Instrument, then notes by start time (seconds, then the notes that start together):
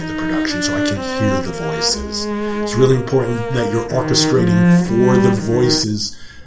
cello
0.00 D#4
0.48 D4
0.95 C4
1.44 A#3
1.92 G#3
2.91 A#3
3.91 D#3
4.35 F3
4.88 G3
5.40 D#3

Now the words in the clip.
in the production so I can hear the voices. It's really important that you're orchestrating for the voices